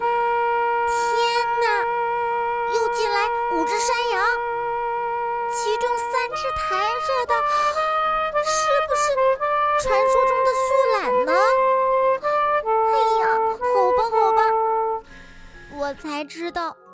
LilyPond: \new Staff \with { instrumentName = "saxophone" } { \time 4/4 \tempo 4 = 128 ais'1~ | ais'1~ | ais'1~ | ais'4. dis''2 d''8~ |
d''8 dis''4~ dis''16 d''16 dis''4 d''8 c''8 | d''4 c''2~ c''8 b'8 | c''2 d''4 a'4~ | a'4 b'4 a'2 | }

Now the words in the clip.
天哪！又进来五只山羊，其中三只抬着的，是不是？传说中的树懒呢？哎呀，好吧，好吧，我才知道